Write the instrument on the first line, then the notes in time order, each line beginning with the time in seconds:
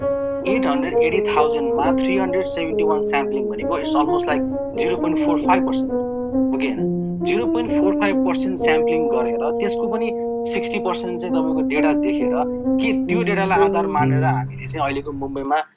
tuba
0.00 C#4
0.44 C4
0.91 A#3
1.11 G#3
1.36 A#3
1.83 C4
2.25 C#4
2.69 G#3
3.61 C#4
3.82 D#4
4.07 F4
4.29 C4
4.51 C#4
4.75 A#3
4.97 D#4
5.19 D4
5.43 C4
5.88 B3
6.32 C4
6.77 F3
7.20 F4
7.43 E4
7.68 D4
8.11 C4
8.60 A#3
11.29 C4
11.75 D4
12.19 B3
12.64 C4
13.07 F3
13.54 G3
13.97 C3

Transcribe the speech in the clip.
Eight hundred eighty थाउजन्डमा three hundred seventy one sampling भनेको it's almost like zero point four five percent. हो कि होइन? Zero point four five percent sampling गरेर त्यसको पनि सिक्सटी पर्सेन्ट चाहिँ तपाईँको डेटा देखेर के त्यो डेटालाई आधार मानेर हामीले चाहिँ अहिलेको मुम्बईमा